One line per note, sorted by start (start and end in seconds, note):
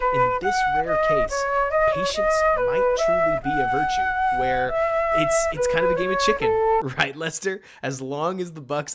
0.00 0.41 B4
0.42 0.84 F#5
0.85 1.28 D#5
1.29 1.70 C#5
1.70 1.91 D#5
1.91 2.13 C#5
2.14 2.56 D#5
2.56 2.97 B4
2.97 3.40 E5
3.42 4.68 F#5
4.68 5.53 E5
5.56 5.96 B4
5.96 6.38 C#5
6.40 6.82 A4